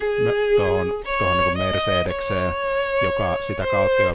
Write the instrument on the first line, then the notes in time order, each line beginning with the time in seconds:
violin
0.00 G#4
1.05 C#5
1.55 D#5
2.08 C#5
3.61 C5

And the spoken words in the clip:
tuohon tuohon niin Mercedekseen, joka sitä kautta jo